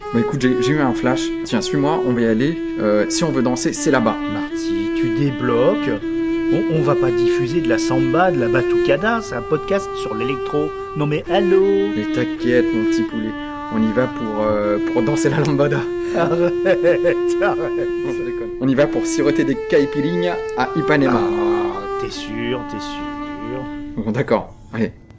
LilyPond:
\new Staff \with { instrumentName = "viola" } { \time 4/4 \tempo 4 = 80 gis'8 fis'8 e'4 fis'4 e'4~ | e'4 d'4 e'4 d'4 | e'4 f'4 e'4 f'4 | g'2. f'8 dis'8~ |
dis'8 e'4 d'2 e'8~ | e'8 f'2.~ f'8~ | f'4 e'4 a'4. g'8 | f'4 g'8 d'2~ d'8 | }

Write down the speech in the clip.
Bah écoute, j'ai j'ai eu un flash. Tiens, suis-moi, on va y aller. Euh, si on veut danser, c'est là-bas. Marty, tu débloques. On, on va pas diffuser de la samba, de la batucada, c'est un podcast sur l'électro. Non mais allô? Mais t'inquiète, mon petit poulet. On y va pour, euh, pour danser la lambada. Arrête, arrête. Non, je déconne. On y va pour siroter des caipirinhas à Ipanema. Ah, t'es sûr, t'es sûr Bon, d'accord. Allez.